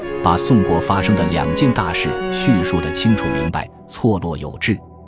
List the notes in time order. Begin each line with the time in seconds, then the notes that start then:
0.00 C#3 F4 C#5
0.07 G#4
0.90 F#3 C#4 A#4
1.31 G#3 B4
1.74 A#3 F#4 C#5 F#5
2.20 F#3
2.64 C#4 G#5
3.07 E4 B4